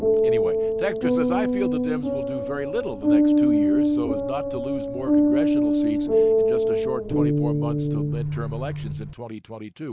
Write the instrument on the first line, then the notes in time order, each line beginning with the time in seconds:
tuba
0.00 A3
1.02 B3
2.02 C#4
3.02 D4
4.06 C#4
5.05 D4
6.07 A3
7.10 D3